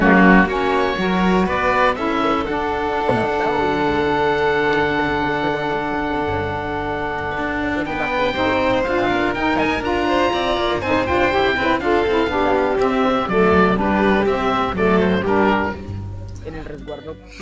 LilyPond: <<
  \new Staff \with { instrumentName = "oboe" } { \time 4/4 \tempo 4 = 122 fis'4 cis''2 d''4 | e''4 fis''2.~ | fis''1~ | fis''1 |
g''2 f''4 g''8 gis''8 | ais''2 gis''8 g''4. | f''2 e''4 d''4 | b'4 e''4 d''8 c''8 ais'4 | }
  \new Staff \with { instrumentName = "violin" } { \time 4/4 cis'4 fis'4 ais'4 b'4 | a'1~ | a'1~ | a'1 |
b'4 c''4. ais'4.~ | ais'8 c''8 d''4 c''4. b'8 | a'4 g'2 a'4 | g'2 a'4 g'4 | }
  \new Staff \with { instrumentName = "saxophone" } { \time 4/4 ais4 cis'4 fis'2 | e'4 d'2.~ | d'1~ | d'1~ |
d'4 dis'4 f'4 dis'4 | f'2 dis'8 f'8 g'8 e'8 | f'8 e'8 d'4 c'4 a4 | d'4 c'4 a4 d'4 | }
  \new Staff \with { instrumentName = "cello" } { \time 4/4 fis4 ais4 fis4 b4 | cis'4 d'2 d4~ | d1~ | d2. d'4 |
b4 c'4 d'4 dis'4 | d'4 c'8 ais8 c'8 d'8 e'8 c'8 | d'8 c'8 b4 c'4 fis4 | g4 c'4 fis4 g4 | }
>>